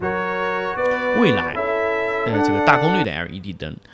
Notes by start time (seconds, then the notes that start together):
0.00 F#3 F#4 A#4 C#5
0.75 B3 B4 D5
1.54 C#4 E4 A4 E5
2.29 D4 F#5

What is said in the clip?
未来，呃，这个大功率的 LED 灯